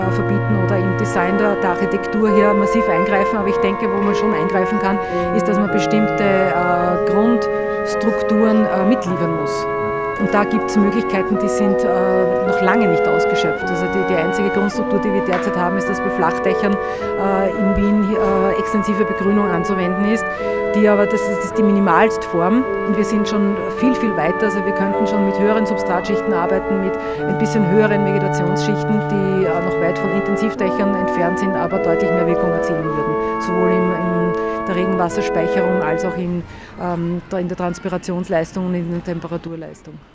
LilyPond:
<<
  \new Staff \with { instrumentName = "trumpet" } { \time 4/4 \tempo 4 = 53 ais'2 c''4 cis''4~ | cis''4 f''4 dis''2 | cis''2 dis''4 f''4 | fis''4 d''2 e''4 |
cis''4. d''8 e''4 cis''4~ | cis''4 d''4 e''2 | fis''2 e''4 d''4 | e''8 d''8 cis''2 b'4 | }
  \new Staff \with { instrumentName = "horn" } { \time 4/4 f'2 c''4 ais'4~ | ais'8 c''8 cis''2 c''4 | gis'4 fis'2 gis'4 | ais'4 b'2. |
a'2 b'4 a'4~ | a'2 b'4 a'4~ | a'2~ a'8 g'8 fis'4 | e'1 | }
  \new Staff \with { instrumentName = "trombone" } { \time 4/4 cis'2 f'2 | fis'4 gis'2~ gis'8 fis'8 | e'4 cis'4 b2 | cis'4 d'8 e'8 fis'4 e'4~ |
e'4 fis'4 e'2~ | e'4 d'2 cis'4 | d'2 cis'4 d'4 | b4 a2 b4 | }
  \new Staff \with { instrumentName = "tuba" } { \time 4/4 ais,4 ais4 a4 ais8 gis8 | fis8 f8 dis8 cis8 gis2 | cis4 ais4 b4 gis4 | fis4 b4. a8 gis4 |
a4 gis8 fis8 gis4 a4 | g4 fis4 g4 a4 | d2 a4 b4 | gis4 a2 gis4 | }
>>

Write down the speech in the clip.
verbieten oder im Design der, der, Architektur hier massiv eingreifen, aber ich denke, wo man schon eingreifen kann, ist, dass man bestimmte äh, Grundstrukturen äh, mitliefern muss. Und da gibt es Möglichkeiten, die sind äh, noch lange nicht ausgeschöpft. Also die, die, einzige Grundstruktur, die wir derzeit haben, ist, dass bei Flachdächern äh, in Wien äh, extensive Begrünung anzuwenden ist. Die aber, das ist, die minimalste Form und wir sind schon viel, viel weiter. Also wir könnten schon mit höheren Substratschichten arbeiten, mit ein bisschen höheren Vegetationsschichten, die äh, noch weit von Intensivdächern entfernt sind, aber deutlich mehr Wirkung erzielen würden. Sowohl in, in der Regenwasserspeicherung als auch in, ähm, in der Transpirationsleistung und in der Temperaturleistung.